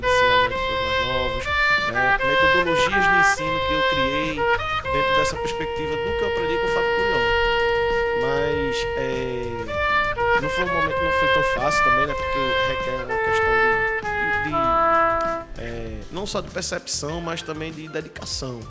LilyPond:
\new Staff \with { instrumentName = "oboe" } { \time 4/4 \tempo 4 = 124 b'4 c''2 d''4 | g'8 c''4 b'8 g'4 c''4~ | c''4 ais'8 dis''8 c''4 ais'4~ | ais'1~ |
ais'1 | d''4 ais'8 c''8 cis''8 c''4. | d''4 c''2 a'4~ | a'4 gis'4 e'2 | }